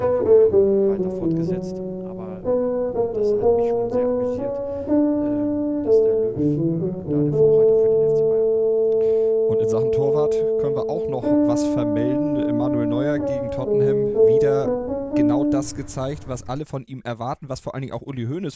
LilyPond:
\new Staff \with { instrumentName = "tuba" } { \time 4/4 \tempo 4 = 123 b8 a8 g4 fis8 e8 fis4~ | fis4 b4 ais8 gis8 ais4 | b4 cis'4 d'2 | a4 d8 e8 fis8 d8 a4~ |
a1~ | a2. d'4~ | d'2. cis'4 | gis4 a4 b8 cis'8 d'4 | }